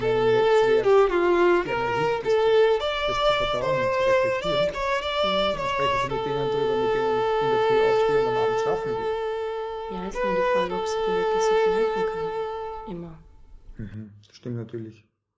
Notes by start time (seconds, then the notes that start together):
0.00 A4
0.83 G4
1.09 F4
1.65 A#4
2.24 A4
2.80 D5
3.61 C5
4.41 D5
4.73 C#5
5.01 D5
5.57 C#5
6.09 A4
10.14 B4
10.69 A4